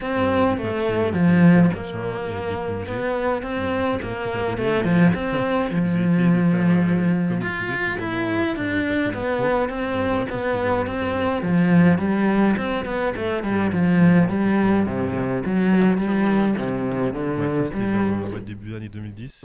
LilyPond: \new Staff \with { instrumentName = "cello" } { \time 4/4 \tempo 4 = 105 c'4 a4 f4 ais4~ | ais4 b4 c'4 ais4 | a8 f8 c'4 f2~ | f4 f'4 e'4 d'4 |
b4 c'4 b4 c'4 | f4 g4 c'8 b8 a8 g8 | f4 g4 c4 fis4 | g4 c4 d4 g4 | }